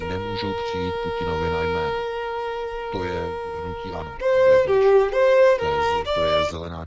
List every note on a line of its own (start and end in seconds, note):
0.00 4.19 A#4
4.20 4.67 C5
4.67 5.12 G4
5.12 5.58 C5
5.58 6.05 A#4
6.05 6.51 D5